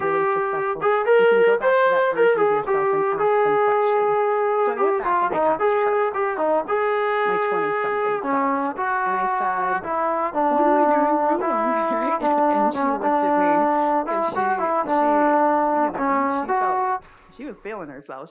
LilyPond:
\new Staff \with { instrumentName = "trombone" } { \time 4/4 \tempo 4 = 113 g'4. gis'8 ais'4 c''4 | ais'8 gis'8 g'4 gis'2~ | gis'4 g'8 f'8 dis'8 gis'4 g'8 | dis'8 gis'2. cis'8~ |
cis'8 fis'2 e'4 d'8~ | d'4. e'4. d'4 | cis'8 d'2 e'8 fis'8 e'8 | d'2 cis'4 fis'4 | }